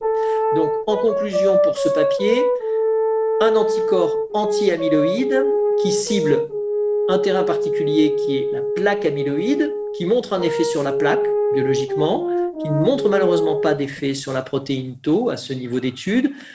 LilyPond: \new Staff \with { instrumentName = "horn" } { \time 4/4 \tempo 4 = 139 a'2 b'8 cis''8 d''4 | cis''4 b'4 a'2~ | a'2 gis'4 cis''4 | gis'2 ais'4 gis'4~ |
gis'1~ | gis'1 | ais'4 gis'2~ gis'8 g'8 | f'4 dis'4 gis'2 | }